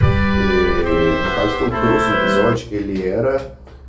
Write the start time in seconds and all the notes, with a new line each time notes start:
0.00 G3 G4 B4 D5
0.82 C4 C5 E5
1.26 B3
1.70 A3 E4 A4 C5
2.11 B4
2.17 G3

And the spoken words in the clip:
e, no caso que eu trouxe no episódio, ele era